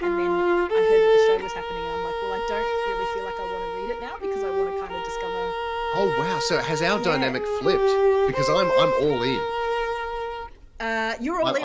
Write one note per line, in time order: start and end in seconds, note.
0.00 0.69 F4
0.69 1.39 A4
1.41 4.19 A#4
4.19 4.88 G4
4.88 7.33 A#4
7.33 7.63 G#4
7.63 8.33 G4
8.33 9.03 C5
9.09 10.48 A#4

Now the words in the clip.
and then I heard that the show was happening, and I'm like, well, I don't really feel like I want to read it now because I want to kind of discover. oh wow, so has our Yeah. dynamic flipped? Because I'm I'm all in. Uh, you're all I, in.